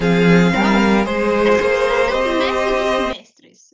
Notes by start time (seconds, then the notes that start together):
0.00 F3 C4 G#4 F5
0.54 G3 A#4
1.03 G#3 G#4 C5
1.61 A#3
2.07 C4 G4 D#5